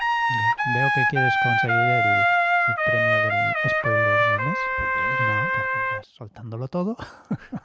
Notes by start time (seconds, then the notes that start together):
0.00 A#5
0.57 G#5
1.14 G5
1.68 F5
2.77 D#5
3.30 F5
3.55 D#5
3.83 D5
4.38 C5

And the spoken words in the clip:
Veo que quieres conseguir el, el premio del spoiler del mes. ¿Por qué? No, porque vas soltándolo todo.